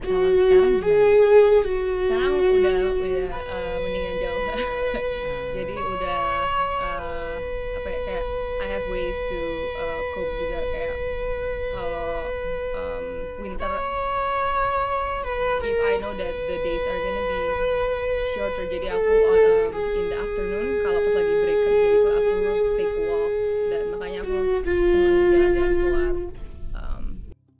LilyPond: \new Staff \with { instrumentName = "viola" } { \time 4/4 \tempo 4 = 73 fis'4 gis'4 fis'2 | b'2. cis''4~ | cis''8 b'2.~ b'8~ | b'1~ |
b'8 cis''2 b'8 ais'8 b'8~ | b'2. a'4 | gis'1~ | gis'4. fis'8 f'2 | }